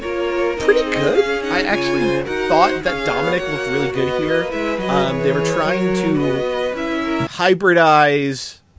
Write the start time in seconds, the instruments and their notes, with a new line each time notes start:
0.00 cello A#3, viola F4, violin A#4 C#5
0.56 cello C4, viola D#4, violin D#5
0.84 violin G#4
1.14 viola C#4, cello C#4, violin F5
1.42 viola D#4, violin F#5
1.66 cello C#3, viola F4, violin C#5 G#5
2.00 violin C5
2.24 cello D#4, viola F#4, violin A#4 F#5
2.52 violin C5
2.83 cello C#4, viola G#4, violin C#5 F5
3.09 cello B3
3.35 cello A#3, viola F#4, violin F#5
3.93 cello B3, violin B4 D#5
4.24 cello A#3
4.49 cello G#3, viola E4, violin E5
4.77 cello F#3, viola F#4, violin D#5
5.04 cello E3, viola G#4, violin C#5
5.61 cello F#3, viola F#4, violin A#4
6.14 cello B3, violin B4 D#5
6.72 cello C#4, viola E4, violin E5
7.03 violin A#4